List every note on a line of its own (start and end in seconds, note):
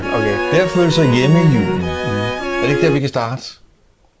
0.00 0.29 C#4
0.00 0.60 F4
0.00 0.88 C#5
0.00 0.61 G#5
0.29 0.59 B3
0.61 0.92 A#3
0.61 2.40 F#4
0.61 1.80 A#5
0.88 1.21 G#3
0.88 1.18 B4
1.19 1.80 F#3
1.19 1.49 C#5
1.50 1.80 A#4
1.80 2.38 B3
1.80 2.41 D#5
1.80 2.99 G#5
2.38 2.98 C#4
2.38 2.99 F4
2.38 2.70 C#5
2.70 2.99 G#4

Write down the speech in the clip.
Okay. Det at føle sig hjemme i julen. Mm. Er det ikke der, vi kan starte?